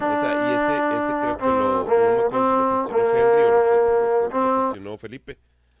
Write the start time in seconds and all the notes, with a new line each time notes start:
0.00 D4
1.39 C4
1.87 A#3
2.30 C4
2.90 A#3
4.30 C4